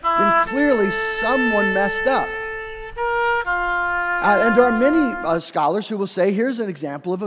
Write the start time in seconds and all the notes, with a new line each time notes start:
0.03 E4
0.46 A4
2.96 A#4
3.44 F4